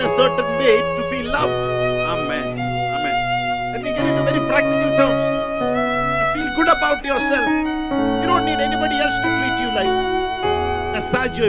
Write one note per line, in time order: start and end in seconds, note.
0.00 1.25 C#5
1.25 2.53 D#5
2.56 3.83 F5
3.83 5.74 D#5
5.74 6.37 E5
6.37 7.00 F#5
7.03 7.65 G#5
7.65 11.47 F#5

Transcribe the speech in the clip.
a certain way to feel loved. Amen. Amen. Let me get into very practical terms. You feel good about yourself. You don't need anybody else to treat you like massage your